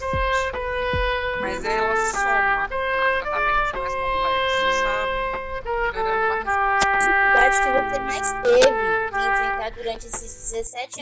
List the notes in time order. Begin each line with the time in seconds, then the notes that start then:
0.00 C5
0.53 B4
1.63 A4
2.14 G4
2.70 C5
3.24 D5
3.74 C5
5.64 A#4
5.95 A4
6.45 G4
8.59 A4
9.11 G4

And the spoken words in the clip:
substitui, mas ela soma a tratamentos mais complexos, sabe? Melhorando uma resposta. A dificuldade que você mais teve em enfrentar durante esses 17